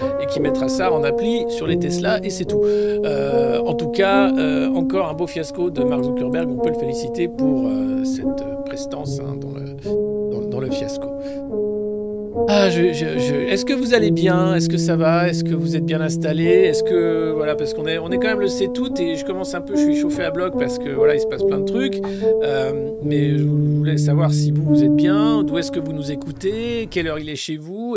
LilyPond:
\new Staff \with { instrumentName = "tuba" } { \time 4/4 \tempo 4 = 73 cis'8 c'8 ais4 f8 fis8 gis4 | ais4 c'4 cis'4 b4 | ais4 c'4 cis'4 cis4 | gis4 cis'4 gis4 ais4 |
b4 e2. | a2 b4 cis'4 | d'8 cis'8 b8 a8 g4 a4 | d2 d'4 cis'4 | }